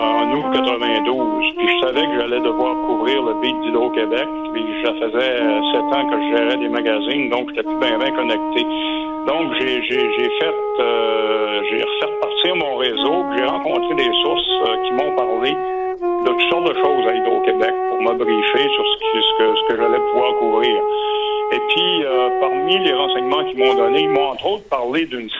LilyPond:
\new Staff \with { instrumentName = "saxophone" } { \time 4/4 \tempo 4 = 79 d'8 c'8 d'8 dis'8 f'8 d'8 dis'4~ | dis'2. d'4~ | d'2 dis'2~ | dis'4 gis'2.~ |
gis'4 cis'4 f'4 fis'4~ | fis'4 f'4 fis'2 | gis'4 a'4 gis'2~ | gis'4 fis'2 g'4 | }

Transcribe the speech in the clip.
en août 92, puis je savais que j'allais devoir couvrir le beat d'Hydro-Québec, puis ça faisait euh, sept ans que je gérais des magazines, donc j'étais plus bien bien connecté. Donc, j'ai, fait, euh, j'ai refait partir mon réseau, j'ai rencontré des sources euh, qui m'ont parlé de toutes sortes de choses à Hydro-Québec pour me briefer sur ce, qui, ce que, ce que j'allais pouvoir couvrir. Et puis, euh, parmi les renseignements qu'ils m'ont donnés, ils m'ont entre autres parlé d'une